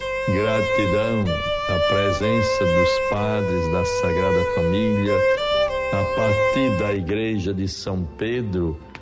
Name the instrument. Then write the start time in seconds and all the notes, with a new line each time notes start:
violin
0.00 C5
1.25 D5
2.20 C5
3.16 B4
5.05 C5
5.37 D5
5.68 C5